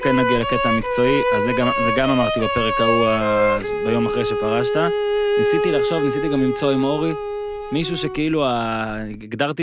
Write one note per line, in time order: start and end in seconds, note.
0.00 0.40 B4
0.41 0.81 C#5
0.82 1.60 B4
1.60 2.00 C#5
2.03 2.41 D#5
2.41 3.20 C#5
3.20 3.60 C5
3.61 7.80 G#4
7.80 8.20 F#4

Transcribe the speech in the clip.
כן נגיע לקטע המקצועי, אז זה גם, זה גם אמרתי בפרק ההוא, ה- ביום אחרי שפרשת. ניסיתי לחשוב, ניסיתי גם למצוא עם אורי, מישהו שכאילו, ה- הגדרתי